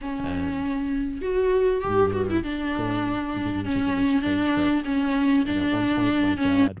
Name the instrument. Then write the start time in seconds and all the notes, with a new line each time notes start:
viola
0.01 C#4
1.21 F#4
1.81 G4
2.12 F#4
2.30 E4
2.43 D4
3.64 C#4
4.22 D4
4.85 C#4
5.46 D4
6.37 C#4